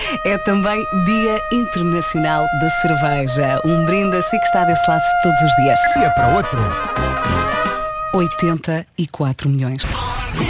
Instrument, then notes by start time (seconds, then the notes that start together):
flute
0.04 D#5
2.14 F5
3.24 D#5
4.29 F5
6.40 D#5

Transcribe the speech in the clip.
É também dia internacional da cerveja. Um brinde assim que está desse lado todos os dias. Dia para outro. 84 milhões.